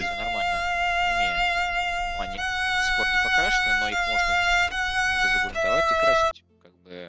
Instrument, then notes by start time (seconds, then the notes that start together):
violin
0.00 F5
2.37 F#5
3.91 F5
4.70 F#5
5.54 E5